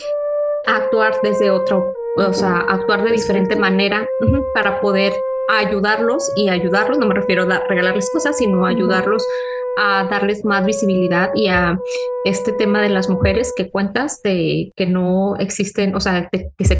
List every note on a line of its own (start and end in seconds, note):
0.00 0.64 D5
0.64 1.94 C5
1.94 3.90 A#4
3.90 5.86 C5
5.87 6.51 C#5
6.51 10.42 B4
10.42 11.73 C#5
11.76 13.72 B4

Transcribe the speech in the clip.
actuar desde otro, o sea, actuar de diferente manera para poder a ayudarlos y ayudarlos, no me refiero a regalarles cosas, sino a ayudarlos a darles más visibilidad y a este tema de las mujeres que cuentas de que no existen, o sea, que se